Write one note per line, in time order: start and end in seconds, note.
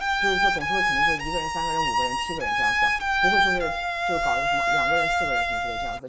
0.00 0.60 G5
0.60 1.19 G#5
1.19 2.39 A#5
2.40 2.99 G#5
2.99 3.59 G5
3.59 5.99 F5